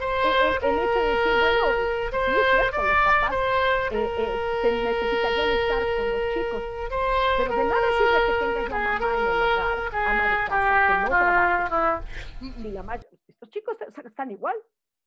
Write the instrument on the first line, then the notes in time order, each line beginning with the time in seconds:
oboe
0.00 C5
0.61 A#4
2.12 C5
2.72 D5
3.30 C5
3.93 A#4
6.90 C5
7.49 A#4
8.71 G#4
9.00 A#4
9.92 G#4
10.50 G4
11.10 F4
11.69 E4